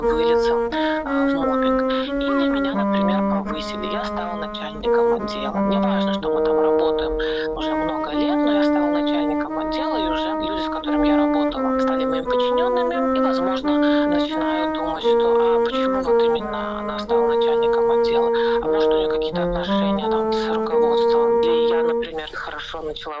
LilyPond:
\new Staff \with { instrumentName = "bassoon" } { \time 4/4 \tempo 4 = 87 ais4 dis'8 cis'8 c'4 cis'4 | g4 gis2 ais8 gis8 | g4 dis2 dis'8. d'16~ | d'4.~ d'16 dis'2 d'16~ |
d'8. c'4 b4 c'4 d'16~ | d'8. dis'4 ais4 c'8 ais8 gis16~ | gis8. ais2~ ais16 dis4 | f8 g8 a4 ais2 | }